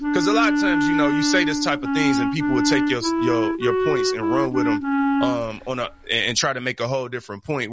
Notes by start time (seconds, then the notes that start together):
0.00 D4
1.80 C#4
2.36 D4
3.00 E4
3.58 F#4
4.17 E4
4.50 D4
4.79 C#4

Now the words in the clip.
Cause a lot of times, you know, you say this type of things and people will take your, your, your points and run with them, um, on a, and try to make a whole different point.